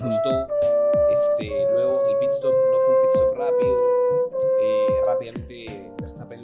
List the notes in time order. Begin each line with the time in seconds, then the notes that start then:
0.00 E5
0.48 D5
1.47 C#5
2.41 C5
3.35 B4
4.32 C5